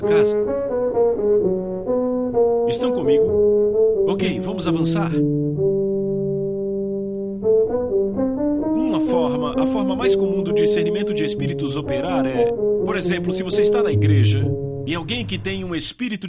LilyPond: \new Staff \with { instrumentName = "tuba" } { \time 4/4 \tempo 4 = 129 gis4 cis'8 b8 ais8 gis8 fis4 | b4 ais4 b8 a8 gis4 | a8 g8 fis4 e4 d4 | g1 |
a8 b8 g8 c'8 d'8 dis'4 b8~ | b8 c'4 g4 gis4.~ | gis8 cis4 cis'8 c'8 ais8 gis8 fis8 | f8 fis8 gis4 gis,4 cis4 | }